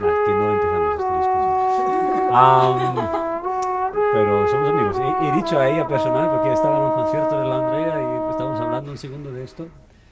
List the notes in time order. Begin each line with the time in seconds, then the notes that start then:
0.00 G#4
0.97 F#4
2.94 E4
3.43 F#4
3.93 G#4
4.93 F#4
5.40 E4
5.89 D#4